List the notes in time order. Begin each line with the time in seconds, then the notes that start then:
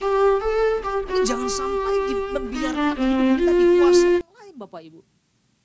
0.01 G4
0.40 A4
0.83 G4
1.08 F#4
1.26 G4
2.54 D#4
2.74 D4
2.96 C4
3.38 F4